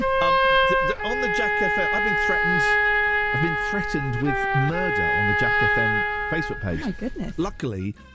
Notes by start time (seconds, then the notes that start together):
0.00 C5
0.98 G#4
4.24 G4
4.72 G#4